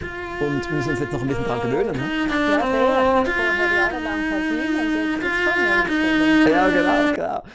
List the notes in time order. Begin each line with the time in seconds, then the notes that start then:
0.01 F4
1.29 A#3
1.97 D#4
2.29 D4
2.60 C4
3.26 F4
3.90 D#4
5.21 F4
5.88 D#4
6.50 D4